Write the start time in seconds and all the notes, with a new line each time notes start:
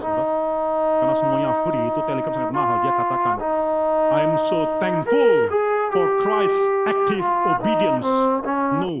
0.00 D#4
2.54 F4
3.39 D#4
5.06 A#4
5.49 G#4
5.90 G4
7.18 F4
7.61 D#4
8.01 C4
8.45 C#4